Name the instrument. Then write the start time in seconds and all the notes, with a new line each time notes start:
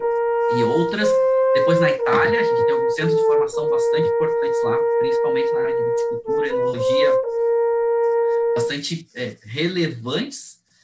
horn
0.00 A#4
1.00 C5
1.98 A#4
2.99 A4
3.52 A#4
6.25 A4
6.49 B4
6.76 C5
7.23 A#4